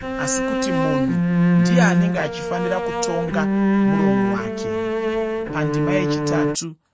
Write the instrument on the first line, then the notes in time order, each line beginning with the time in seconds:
cello
0.01 C4
1.08 F3
2.19 A#3
3.30 G3
4.37 A3
5.48 D3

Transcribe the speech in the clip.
asi kuti munhu ndiye anenge achifanira kutonga muromo wake. Pandima yechitatu